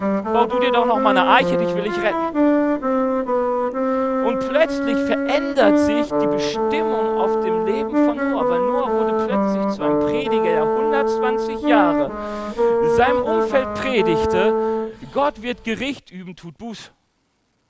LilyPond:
\new Staff \with { instrumentName = "bassoon" } { \time 4/4 \tempo 4 = 129 g8 a8 b4 c'4 f4 | f'8 e'8 d'4 c'4 b4 | c'2 cis'2 | d'4 d4 a2~ |
a4 d'8 cis'8 b4 a4 | g4 d4 a2~ | a4 d'4 gis4 ais4 | b8 a8 gis4 a2 | }